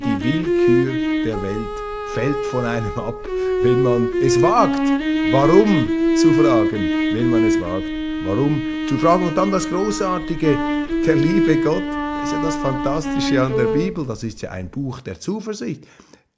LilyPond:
\new Staff \with { instrumentName = "viola" } { \time 4/4 \tempo 4 = 138 cis'8 dis'8 f'4 dis'4 gis'4~ | gis'2.~ gis'8 fis'8~ | fis'4. f'4 cis'4 dis'8~ | dis'8 e'8 dis'8 e'2 dis'8~ |
dis'8 e'4 dis'2~ dis'8~ | dis'1 | d'4 e'2 d'4~ | d'2 cis'4 a4 | }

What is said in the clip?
Die Willkür der Welt fällt von einem ab, wenn man es wagt. Warum zu fragen, wenn man es wagt? Warum zu fragen? Und dann das Großartige, der liebe Gott, das ist ja das Fantastische an der Bibel, das ist ja ein Buch der Zuversicht.